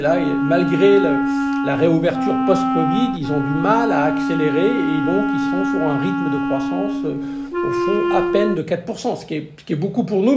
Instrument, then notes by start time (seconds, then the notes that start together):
clarinet
0.00 C#4
2.10 C4
3.20 C#4
7.51 F4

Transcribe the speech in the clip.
là, malgré la réouverture post-Covid, ils ont du mal à accélérer, et donc ils sont sur un rythme de croissance au fond à peine de 4%, ce qui est, ce qui est beaucoup pour nous,